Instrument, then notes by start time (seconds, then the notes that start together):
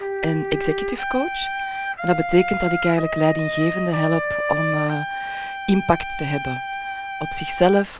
trumpet
0.00 G4
0.97 G5
1.97 F5
2.97 D#5
3.91 D5
4.89 G5